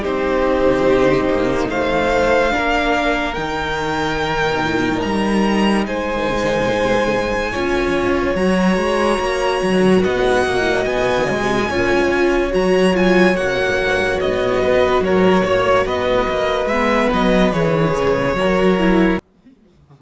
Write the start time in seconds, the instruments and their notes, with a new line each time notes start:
0.00 cello C4, viola D#4, violin G4 C5
1.29 cello A#3
1.68 cello A3, violin C5 F5
2.49 viola D4, violin A#4
2.56 cello A#3
3.34 cello D#3, viola D#4, violin G5
5.01 cello G3, violin A#5
5.86 cello G#3, violin C5 G#5
7.51 cello C#4, viola F4, violin C#5
8.35 cello F#3, viola F#4, violin A#5
8.76 cello G#3
9.19 cello A#3
9.62 cello F#3
10.03 cello B3, violin D#5 F#5
10.45 cello A#3
10.85 cello B3, violin G#5
11.29 cello G#3
11.69 cello C#4, viola F4, violin C#5
12.50 cello F#3, viola F#4, violin A#5
12.93 viola F4, violin G#5
13.35 cello A#3, viola F#4, violin F#5
14.20 cello B3, violin D#5
14.61 violin B4
15.01 cello F#3, violin A#4 C#5
15.44 cello A#3, violin C#5
15.85 cello B3, violin B4 D#5
16.28 cello A#3
16.65 cello G#3, viola B3, violin E5
17.13 cello F#3, violin D#5
17.52 cello E3, viola G#4, violin C#5
17.95 cello C#3
18.34 cello F#3, viola F#4, violin A#4
18.78 viola E4